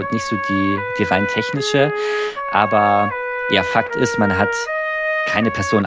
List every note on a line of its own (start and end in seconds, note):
0.00 0.77 C#5
0.77 1.54 B4
1.55 2.33 G#4
2.35 3.10 C#5
3.10 3.88 B4
3.89 4.66 A#4
4.66 5.42 D#5
5.42 5.81 C#5